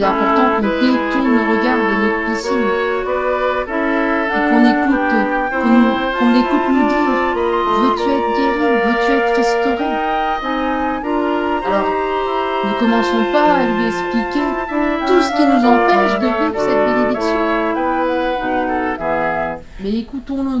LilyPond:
<<
  \new Staff \with { instrumentName = "flute" } { \time 4/4 \tempo 4 = 98 a'4 b'4 cis''2~ | cis''4 d''4 e''4 fis''4 | g''2 a''2 | b''16 c'''8. ais''4 f''2 |
g''4 gis''4 ais''2~ | ais''4 a''2.~ | a''8 g''8 f''4 e''4 d''4 | e''4 g''8 fis''4. e''4 | }
  \new Staff \with { instrumentName = "oboe" } { \time 4/4 e'4 b'8 gis'8 a'2 | cis''4 b'4 a'2 | g'4 c''2 d''4 | dis''4 d''2. |
dis''2 ais'4 c''4~ | c''1 | e''4. d''4 cis''8 a'4 | cis''4 b'4. a'8 gis'4 | }
  \new Staff \with { instrumentName = "clarinet" } { \time 4/4 cis'4 e'2. | fis'2 e'4 d'4~ | d'4 e'4 f'2~ | f'2 ais'2~ |
ais'4 dis'4 f'4 g'4~ | g'4 f'2. | e'4 d'8 f'8 ais'8 a'8 fis'4 | e'2 dis'4 b4 | }
  \new Staff \with { instrumentName = "bassoon" } { \time 4/4 a4 gis4 a2 | ais4 b4 cis'4 d'4 | b4 c'4 f'8 e'8 d'8 c'8 | ais8 a8 ais2. |
dis'4 c'4 d'4 dis'4 | e'4 f'4 f4 f'8 e'8 | d'8 cis'8 d'8 ais8 g8 a8 d4 | a4 b4 b,4 e4 | }
>>